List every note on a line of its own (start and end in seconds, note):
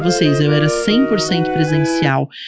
0.00 0.46 A3
0.00 0.84 F4
0.00 0.44 C5
0.00 0.21 F5
0.22 0.43 D#5
0.44 0.87 A#3
0.44 1.27 A#4
0.44 0.86 D5
0.84 1.28 D#3
0.84 1.68 F#4
0.84 1.28 D#5
1.27 1.70 D#4
1.27 2.10 B4
1.27 1.66 F#5
1.66 2.10 E4
1.66 2.08 G#5
1.73 2.10 E4